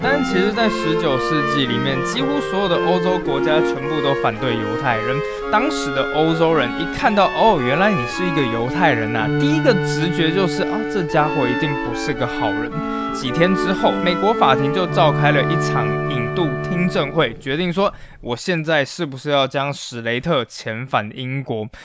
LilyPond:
<<
  \new Staff \with { instrumentName = "oboe" } { \time 4/4 \tempo 4 = 111 f''4 c''4 d''4 dis''8 d''8 | c''2 ais'4 cis''4 | dis''2 f''2 | fis''4 a''4 gis''2 |
fis''1~ | fis''8 a''4. g''8 fis''4 e''8~ | e''8 d''4 e''4. d''4~ | d''1 | }
  \new Staff \with { instrumentName = "viola" } { \time 4/4 a'8 ais'8 c''8 a'8 ais'2~ | ais'4 a'4 f'4 ais'4 | gis'8 ais'8 c''4 cis''2~ | cis''2 d''4 cis''4 |
a'1~ | a'1 | g'8 fis'4 b'4 a'4 fis'8~ | fis'1 | }
  \new Staff \with { instrumentName = "clarinet" } { \time 4/4 c'4 f'2 dis'8 f'8 | g'4 f'8 dis'8 cis'4 f'4 | dis'4 gis'2. | cis'4 fis'2 e'4 |
d'1~ | d'8 e'8 d'8 e'4 d'4 cis'8~ | cis'8 d'2 cis'4 a8~ | a1 | }
  \new Staff \with { instrumentName = "double bass" } { \time 4/4 f8 g8 a4 ais8 a8 g8 f8 | dis4 f4 ais2 | c'4 gis4 cis'4. b8 | a8 gis8 fis4 b4 cis'4 |
d'4 d2~ d8 d'8~ | d'8 cis'2 d'4 a8~ | a8 b8 a8 g4 a4 d8~ | d1 | }
>>